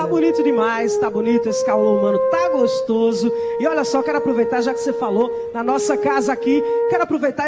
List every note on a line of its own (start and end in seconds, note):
0.00 0.72 A#4
0.74 1.10 G#4
1.10 1.46 A#4
1.46 2.90 C5
2.91 5.61 A#4
5.61 6.33 G#4
6.33 7.05 A#4